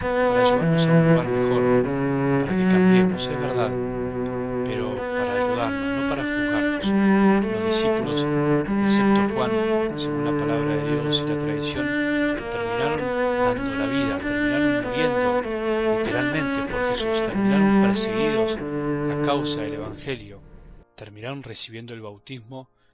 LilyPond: \new Staff \with { instrumentName = "cello" } { \time 4/4 \tempo 4 = 97 b4 e4 b,4 cis4 | fis4 b,2. | b4 cis'4 d'4 g4 | a4 d4 g4 a4 |
d2. d'4 | ais4 b4 cis'4 d'4 | b4 a4 d'8 cis'8 b8 a8 | g4 a4 d2 | }